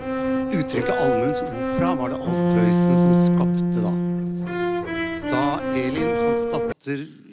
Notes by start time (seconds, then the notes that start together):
0.00 C4
0.80 B3
1.53 C4
2.25 F3
4.47 F4
4.85 E4
5.22 D4
5.58 C4
5.97 A#3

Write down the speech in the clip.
uttrykket allmuens opera var det Alf Prøysen som skapte da. Da Elin, hans datter,